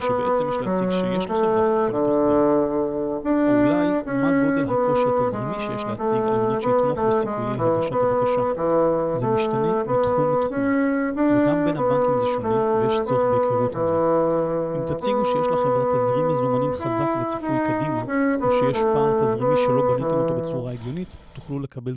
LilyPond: \new Staff \with { instrumentName = "bassoon" } { \time 4/4 \tempo 4 = 93 b4 fis4 a4 d4~ | d4 d'4~ d'16 cis'4 b8.~ | b16 gis4 a4 b8 a8 gis8 e16~ | e16 b4 e4 a4 b8.~ |
b16 cis'4 d'4 b4 a8.~ | a16 b4 e2 b8.~ | b2 e'4 dis'4 | cis'8 b8 a4 b4 e4 | }